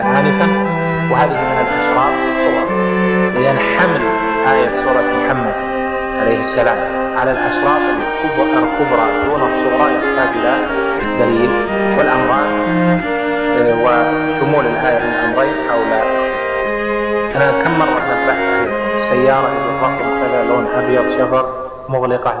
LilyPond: <<
  \new Staff \with { instrumentName = "trumpet" } { \time 4/4 \tempo 4 = 90 d''4 e''4 f''4 e''4 | d''2 c''4 d''4 | dis''2. gis''4 | g''4 f''4 dis''4 gis'4 |
ais'8 c''8 d''8 dis''4 f''4.~ | f''8 g''2 gis''8 ais''4 | dis''2 fis''4 f''4 | dis''4 f''2 dis''4 | }
  \new Staff \with { instrumentName = "saxophone" } { \time 4/4 b'2 a'4 g'8 c''8~ | c''4 b'4 a'4 g'4~ | g'2. f'4 | ais'4. gis'8 g'4 gis'4 |
g'8 dis'8 f'8 g'4 c''4 ais'8~ | ais'1 | c''2 ais'4 gis'8 ais'8 | c''4 cis''4 gis'2 | }
  \new Staff \with { instrumentName = "cello" } { \time 4/4 g'2 c'8 d'8 e'4 | a'4 e'2 d'4 | c'2. f'4 | dis'4 d'4 dis'4 f'8 dis'8 |
cis'8 c'8 ais4 dis'4. d'8~ | d'8 dis'2 f'8 g'4~ | g'4 gis'4 cis'8 dis'8 f'8 fis'8 | gis'2 cis'4 dis'4 | }
  \new Staff \with { instrumentName = "cello" } { \time 4/4 g4 e4 a8 b8 c'4 | fis4 gis4 a4 b4 | c'2. d'4 | dis'4 ais4 c'4 cis'8 c'8 |
ais8 gis4 g8 c'8 gis8 f8 ais8~ | ais8 dis2 dis'4 cis'8 | c'8 ais8 gis4 ais8 c'8 cis'4 | gis4 cis4 cis'4 c'4 | }
>>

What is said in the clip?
آنفا وهذه من الأشراط الصغرى. إذا حمل آية سورة محمد عليه السلام على الأشراط الكبرى دون الصغرى يحتاج إلى دليل والأمران آه، وشمول الآية للأمرين أولى أنا كم مرة نبهت عليكم؟ السيارة يقول رقم كذا لون أبيض شفر مغلقة